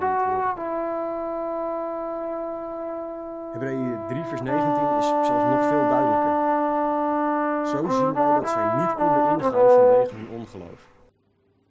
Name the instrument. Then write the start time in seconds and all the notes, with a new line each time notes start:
trombone
0.00 F#4
0.56 E4
4.47 D4
7.86 C4
8.14 D4
8.42 E4
8.97 D4
9.40 C4
9.52 B3